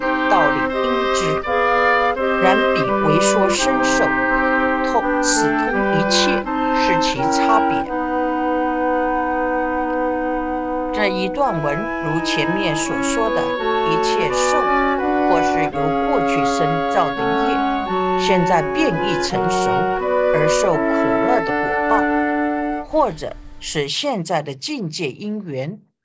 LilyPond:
<<
  \new Staff \with { instrumentName = "flute" } { \time 4/4 \tempo 4 = 84 c''4 dis''4 f''4 dis''4 | d''4 c''2 g''4~ | g''4 a''4 g''4 fis''4~ | fis''1 |
gis''2. a''4 | gis''4 fis''4 f''2 | fis''4 a''4 gis''4 fis''4 | d''4 e''4 fis''2 | }
  \new Staff \with { instrumentName = "oboe" } { \time 4/4 g'4 c''4 d''4 c''4 | b'4 g'2~ g'8 a'8 | b'4 c''4 ais'4 b'4~ | b'1~ |
b'2 cis''2 | d''4 b'4 cis''2~ | cis''2~ cis''8 b'8 ais'4 | b'4 a'2. | }
  \new Staff \with { instrumentName = "clarinet" } { \time 4/4 dis'4 g'4 gis'4 g'4~ | g'8. f'16 dis'2 d'4 | g'8 f'8 dis'4 e'4 dis'4~ | dis'1 |
e'2. fis'4~ | fis'2 gis'2 | cis'4 fis'4. f'8 fis'4~ | fis'4 e'4 d'2 | }
  \new Staff \with { instrumentName = "bassoon" } { \time 4/4 c'2 b4 c'4 | g4 c4 c'4 b8 a8 | g4 c'4 cis'4 b4~ | b1 |
e'4 dis'4 cis'8 b8 a4 | b8 cis'8 d'4 cis'2 | a8 gis8 fis4 cis4 fis4 | b4 cis'4 d'2 | }
>>